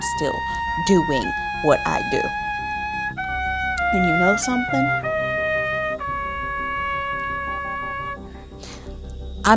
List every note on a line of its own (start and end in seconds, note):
0.00 1.23 A#5
1.23 3.12 G#5
3.16 3.77 F#5
3.77 4.40 F5
4.42 4.69 F#5
4.69 5.01 F5
5.02 5.97 D#5
5.99 8.20 C#5